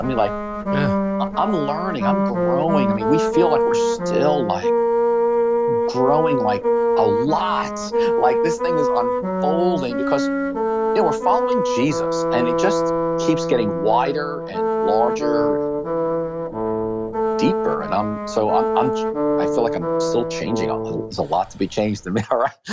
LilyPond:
\new Staff \with { instrumentName = "bassoon" } { \time 4/4 \tempo 4 = 91 gis4 g4 gis4 g8 f8 | g8 a8 ais4 f4 ais4~ | ais4 b4 ais4 gis4 | ais4 b4 fis4 cis'4 |
a4 b4 e2~ | e2 a4 d4 | e4 a,4 a4 gis4 | a4 d4 e4 a,4 | }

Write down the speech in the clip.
I mean, like Yeah. I'm learning, I'm growing. I mean, we feel like we're still like growing like a lot. Like this thing is unfolding because you know we're following Jesus and it just keeps getting wider and larger and deeper. And I'm so I'm I'm I feel like I'm still changing. There's a lot to be changed in me, all right?